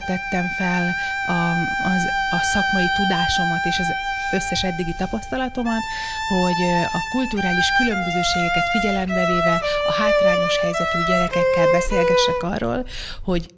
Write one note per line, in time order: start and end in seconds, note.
0.00 5.65 G5
5.65 7.35 A5
7.37 7.91 G5
7.91 9.04 F5
9.09 9.61 E5
9.61 10.73 D5
10.73 11.30 E5
11.30 11.87 C5
11.90 12.46 B4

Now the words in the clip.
tettem fel a, az, a szakmai tudásomat és az összes eddigi tapasztalatomat, hogy a kulturális különbözőségeket figyelembe véve a hátrányos helyzetű gyerekekkel beszélgessek arról, hogy